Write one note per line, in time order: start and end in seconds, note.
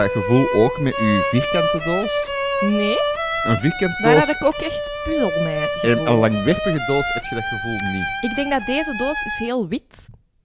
0.00 0.90 B4
0.90 1.33 C#5
1.33 1.78 D5
1.80 2.03 E5
2.03 2.25 D5
2.26 2.71 C#5
2.71 3.16 D5
3.16 3.60 E5
3.60 4.50 F#5
4.51 6.31 D5
6.31 6.76 D#5
6.77 7.21 F5
7.21 8.57 G5
8.59 9.49 G#5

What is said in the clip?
dat gevoel ook met uw vierkante doos? Nee, Een vierkante daar doos had ik ook echt puzzel mee en gevoel. een langwerpige doos heb je dat gevoel niet. Ik denk dat deze doos is heel wit.